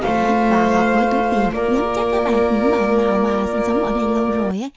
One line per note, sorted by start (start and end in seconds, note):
0.00 1.53 A3
0.00 4.50 F4
0.00 1.53 C5
0.00 1.52 F5
1.53 4.51 A#3
1.53 4.51 A#4
1.53 4.51 D5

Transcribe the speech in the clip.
rẻ và hợp với túi tiền. Dám chắc các bạn, những bạn nào mà sinh sống ở đây lâu rồi á,